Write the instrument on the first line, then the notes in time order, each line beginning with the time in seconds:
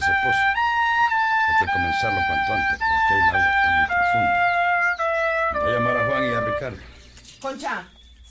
trumpet
0.00 G5
0.55 A#5
1.09 A5
1.66 G5
2.79 A5
3.33 G5
3.89 F5
4.98 E5
5.53 D5